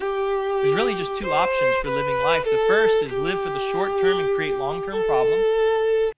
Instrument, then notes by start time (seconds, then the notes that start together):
violin
0.00 G4
1.22 C5
1.84 B4
2.44 A4
3.09 G4
4.91 A4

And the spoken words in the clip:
There's really just two options for living life. The first is live for the short term and create long term problems.